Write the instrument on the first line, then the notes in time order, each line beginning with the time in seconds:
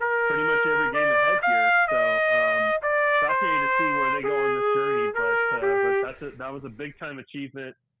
trumpet
0.00 A#4
0.93 D5
1.42 F5
1.87 D#5
2.82 D5
3.28 C5
4.23 G#4
5.14 A#4
5.61 G4